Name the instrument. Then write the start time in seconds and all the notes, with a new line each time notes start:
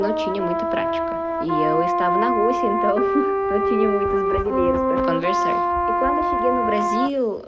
trombone
0.00 D#4
0.37 E4
1.48 F4
2.96 G4
4.48 C4
5.22 F4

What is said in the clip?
não tinha muita prática. E eu estava na Rússia, então não tinha muitos brasileiros para conversar. E quando eu cheguei no Brasil,